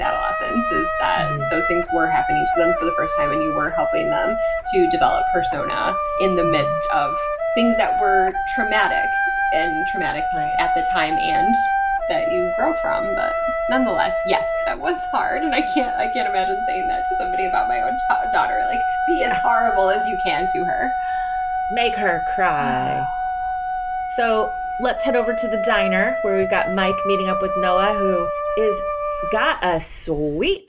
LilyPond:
\new Staff \with { instrumentName = "flute" } { \time 4/4 \tempo 4 = 65 dis''4. e''8 fis''8. e''16 d''4 | e''4 fis''4 d''2 | e''8 fis''8 g''2 fis''4 | g''4 e''2. |
fis''1~ | fis''1~ | fis''2. e''4~ | e''4 d''2. | }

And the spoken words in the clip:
adolescents is that Mhm. those things were happening to them for the first time, and you were helping them to develop persona in the midst of things that were traumatic and traumatic Right. at the time, and that you grow from. But nonetheless, yes, that was hard, and I can't I can't imagine saying that to somebody about my own ta- daughter. Like, be as horrible as you can to her. Make her cry. Oh. So let's head over to the diner where we've got Mike meeting up with Noah, who is got a sweet